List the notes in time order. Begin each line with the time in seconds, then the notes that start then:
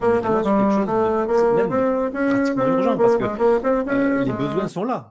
0.00 A#3
0.22 A3
0.43 G3
0.85 A3
1.27 A#3
1.68 C4
2.13 C#4
2.55 C4
2.97 A#3
3.19 G#3
3.38 A#3
3.63 C4
3.85 C#4
4.26 G#3